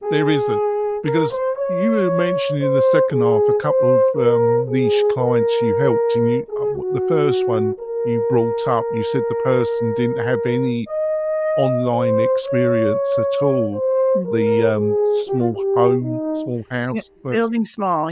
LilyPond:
\new Staff \with { instrumentName = "horn" } { \time 4/4 \tempo 4 = 116 gis'2 ais'8 c''8 cis''4~ | cis''4 c''4 gis'4 c''4 | ais'4 gis'4 ais'2~ | ais'8 gis'8 fis'2 ais'4~ |
ais'1~ | ais'4 dis''2 c''4 | cis''2~ cis''8 c''4 ais'8~ | ais'8 gis'4 g'16 f'16 g'4 dis'4 | }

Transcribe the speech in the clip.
There isn't. Because you were mentioning in the second half a couple of um, niche clients you helped, and you uh, the first one you brought up, you said the person didn't have any online experience at all. Mm-hmm. The um, small home, small house, yep, building small.